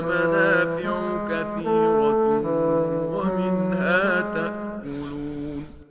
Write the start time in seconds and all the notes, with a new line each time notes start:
0.00 E3
0.82 G#3
1.63 A3
2.41 E3
3.22 F#3
4.01 G#3